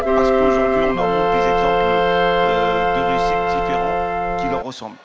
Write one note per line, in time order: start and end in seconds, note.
0.00 0.93 C4
0.00 0.96 G4
0.00 4.62 C5
0.00 0.92 E5
0.93 4.62 F3
0.93 4.62 A4
0.93 4.62 F5